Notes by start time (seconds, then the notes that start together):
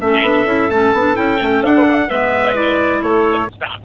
0.00 A3 C#4 A4 E5
0.21 B3 D4
0.45 C#4 E4
0.69 A3 C#4 A5
0.93 B3 D4
1.14 C#4 E4 G5
1.41 A3 C#4
1.63 D4 F#5
2.07 G#3 B3 B4 E5
2.53 E4 D5
3.02 A3 A4 C#5